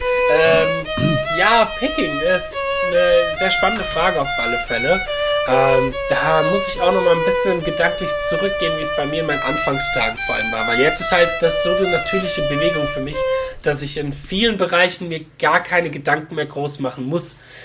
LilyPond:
\new Staff \with { instrumentName = "violin" } { \time 4/4 \tempo 4 = 142 b'4 cis''4 dis''4 e''4 | dis''2 cis''4 dis''4 | f''4 dis''4 f''4 fis''4 | d''4 b'4 cis''2 |
b'2 d''2~ | d''2 e''4 f''4 | g''4 f''4 e''4 d''4 | f''8 e''8 d''2 c''4 | }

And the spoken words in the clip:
Ähm, ja, Picking ist eine sehr spannende Frage auf alle Fälle. Ähm, da muss ich auch noch mal ein bisschen gedanklich zurückgehen, wie es bei mir in meinen Anfangstagen vor allem war. Weil jetzt ist halt das so eine natürliche Bewegung für mich, dass ich in vielen Bereichen mir gar keine Gedanken mehr groß machen muss.